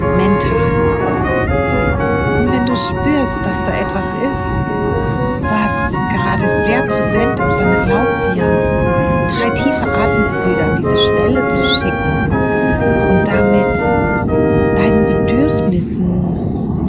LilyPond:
<<
  \new Staff \with { instrumentName = "trumpet" } { \time 4/4 \tempo 4 = 122 cis''2~ cis''8 dis''8 f''4 | fis''4 ais''2.~ | ais''2. gis''4 | ais''4 gis''4 dis''4 f''4 |
g''4 gis''2 fis''4 | f''4 fis''4 dis''4 f''4 | g''4 gis''4 g''4 f''4~ | f''4 dis''2. | }
  \new Staff \with { instrumentName = "horn" } { \time 4/4 gis'4 ais'4. c''8 cis''4~ | cis''1~ | cis''1~ | cis''4 c''8 cis''8 c''8 ais'8 gis'4 |
ais'4 c''2 cis''8 dis''8 | gis'4 ais'4 gis'2 | ais'4 gis'4 g'4 c''4 | ais'8 f'8 g'2. | }
  \new Staff \with { instrumentName = "trombone" } { \time 4/4 f'2 fis'4 gis'4 | cis'4 fis'8 f'8 fis'2~ | fis'2. f'4 | fis'8 f'8 dis'4 gis'8 fis'8 f'8 dis'8 |
cis'4 dis'4 f'4. dis'8 | cis'2 c'4 cis'4~ | cis'4 dis'2. | d'4 ais2. | }
  \new Staff \with { instrumentName = "tuba" } { \time 4/4 cis'4 ais4 fis4 cis'8 b8 | ais8 gis8 fis2.~ | fis4. gis8 ais8 b8 cis'4 | fis4 gis2 cis'8 c'8 |
ais4 gis4 f4 ais8 c'8 | cis'4 fis4 gis4 cis'8 c'8 | ais4 c'4 ais4 gis4 | ais4 dis2. | }
>>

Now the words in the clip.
mental? Und wenn du spürst, dass da etwas ist, was gerade sehr präsent ist, dann erlaub dir, drei tiefe Atemzüge an diese Stelle zu schicken und damit deinen Bedürfnissen